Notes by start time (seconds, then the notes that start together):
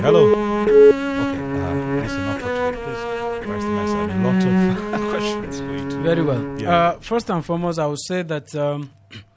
0.00 G#3
0.70 C#4
1.36 C#3
2.05 C#4
2.40 B3
2.73 A#3
3.44 G#3
4.09 F#3
4.75 G#3
5.45 C#3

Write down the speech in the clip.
Hello. Okay, uh, this is enough for today. Please, Barrister Menseh, I mean, a lot of questions for you to. Very well. Yeah. Uh, first and foremost, I would say that um,